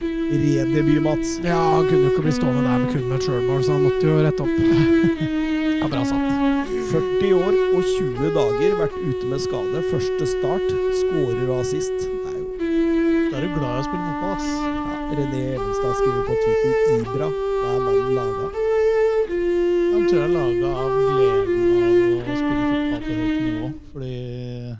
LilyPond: \new Staff \with { instrumentName = "viola" } { \time 4/4 \tempo 4 = 81 e'2 fis'4 b4 | fis'2 e'4 dis'4 | cis'4 fis'2 gis'4 | fis'1~ |
fis'4 e'4 d'2~ | d'4 g'4 a'4 g'4~ | g'4 a'4 f'2 | g'4 f'4 d'4 dis'4 | }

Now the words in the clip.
redebut, Mats. Ja, han kunne jo ikke bli stående der med kun med et sjølmål, så han måtte jo rette opp. Ja, bra satt. 40 år og 20 dager, vært ute med skade. Første start, skårer og assist. Det er jo Da er du glad i å spille fotball, ass. ja, René Evenstad skriver på Twitter Ibra. Hva er mannen laga? Han tror jeg er laga av gleden av å spille fotball på et høyt nivå. Fordi